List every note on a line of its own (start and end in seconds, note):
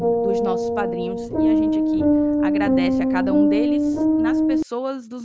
0.00 1.30 A#3
1.34 1.99 D#4
1.99 2.64 D4
2.65 3.29 C4
3.29 3.95 D4
3.96 4.61 D#4